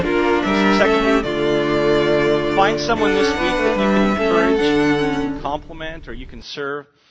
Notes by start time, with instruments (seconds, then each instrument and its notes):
0.00 cello A#3, viola D4, violin F4 A#4
0.42 cello G3, violin A#4 E5
0.82 cello A3, viola C#4, violin A4
1.04 violin G4
1.22 cello D3, viola A3, violin F4 D5
2.94 viola D4, cello D4, violin A4 F#5
3.16 cello C#4
3.36 cello B3, violin B4
3.57 cello A3
3.75 cello G3, violin E5
4.17 cello A3, viola C#4, violin A4
4.55 viola D4, violin F#5
4.61 cello D3
4.98 viola C#4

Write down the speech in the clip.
Okay, so second one. Find someone this week that you can encourage, you can compliment, or you can serve